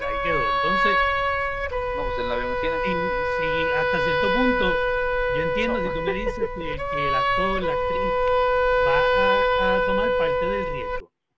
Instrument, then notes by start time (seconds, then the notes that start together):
oboe
0.00 C#5
1.71 B4
6.77 C#5
7.61 B4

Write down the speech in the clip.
ahí quedó. Entonces, No, José la vio en el cine. si, si hasta cierto punto, yo entiendo No. si tú me dices que, que el actor, la actriz, va a, a tomar parte del riesgo.